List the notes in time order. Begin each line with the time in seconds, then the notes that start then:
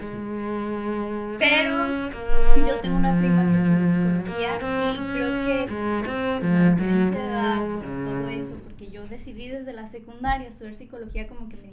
0.00 G#3
1.39 C#4
2.12 A#3
2.83 F3
4.27 A#3
4.60 C4
4.95 C#4
5.69 G#3
6.06 C4
6.41 F3
6.78 F#3
7.12 G#3
7.81 C#3